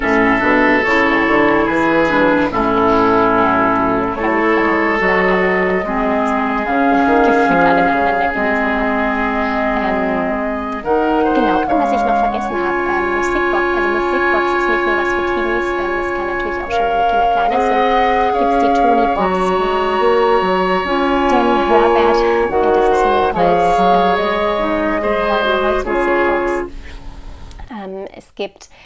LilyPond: <<
  \new Staff \with { instrumentName = "flute" } { \time 4/4 \tempo 4 = 72 e''4 cis''4 b'4 a'4~ | a'4 cis''4 dis''2 | f''2 dis''2~ | dis''4 fis''4 f''8. fis''16 gis''4~ |
gis''1 | f''4 fis''4 f''4 ais''4~ | ais''4 gis''2 fis''4 | f''4 dis''2 cis''4 | }
  \new Staff \with { instrumentName = "oboe" } { \time 4/4 a'2 gis'4 e'4~ | e'4 a'2 gis'4~ | gis'1~ | gis'4 ais'8 c''8 cis''2~ |
cis''1~ | cis''4 dis''4 cis''2~ | cis''2.~ cis''8 c''8 | cis''2 c''4 gis'4 | }
  \new Staff \with { instrumentName = "clarinet" } { \time 4/4 cis'8 d'8 e'4. d'8 cis'4~ | cis'4 e'4 fis'4 c'4 | cis'2 c'2~ | c'4 dis'4 gis4 f'4~ |
f'1 | ais'4 gis'2 fis'4~ | fis'4 f'2 fis'4 | gis'4. dis'8 gis'8 fis'8 f'4 | }
  \new Staff \with { instrumentName = "bassoon" } { \time 4/4 a,8 b,8 cis8 d8 e4 a,4~ | a,4 a8 gis8 fis4 gis4 | cis8 dis8 f8 cis8 gis2~ | gis4 dis4 cis4 cis'4~ |
cis'1~ | cis'4 c'4 cis'4 fis8 gis8 | ais8 fis8 cis'4 ais4 dis4 | f8 fis8 gis2 cis4 | }
>>